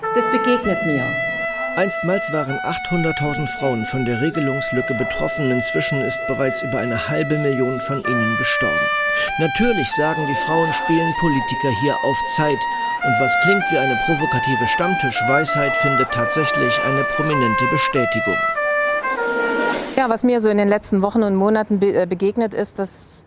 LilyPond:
\new Staff \with { instrumentName = "trumpet" } { \time 4/4 \tempo 4 = 97 a'4 e''2. | fis''2. e''4~ | e''1~ | e''4 d''2 g''4 |
a''2 ais''2~ | ais''4 f''4 g''4 a''4 | g''8 f''8 e''4 d''2 | c''4 e''4 d''8. c''16 ais'4 | }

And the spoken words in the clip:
Das begegnet mir. Einstmals waren 800.000 Frauen von der Regelungslücke betroffen. Inzwischen ist bereits über eine halbe Million von ihnen gestorben. Natürlich sagen die Frauen, spielen Politiker hier auf Zeit. Und was klingt wie eine provokative Stammtischweisheit, findet tatsächlich eine prominente Bestätigung. Ja, was mir so in den letzten Wochen und Monaten be äh, begegnet ist, dass